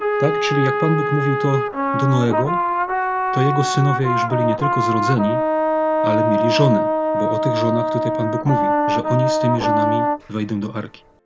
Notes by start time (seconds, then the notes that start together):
0.00 G#4
1.72 C#4
2.31 D#4
2.45 F4
2.88 F#4
4.03 F4
4.30 D#4
4.61 F4
5.17 D#4
8.47 D4
9.03 D#4
9.62 D4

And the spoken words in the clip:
Tak? Czyli jak Pan Bóg mówił to do Noego, to jego synowie już byli nie tylko zrodzeni, ale mieli żony, bo o tych żonach tutaj Pan Bóg mówi, że oni z tymi żonami wejdą do arki.